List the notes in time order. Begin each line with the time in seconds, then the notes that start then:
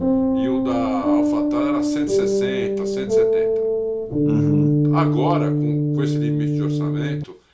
0.00 C4
1.02 D4
2.07 G3
3.07 A3
4.11 D3